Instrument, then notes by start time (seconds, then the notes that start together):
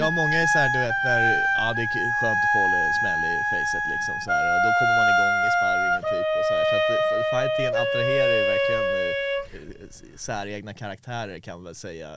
clarinet
0.00 G#5
0.88 G5
1.73 G#5
4.27 F5
6.02 D#5
7.73 C#5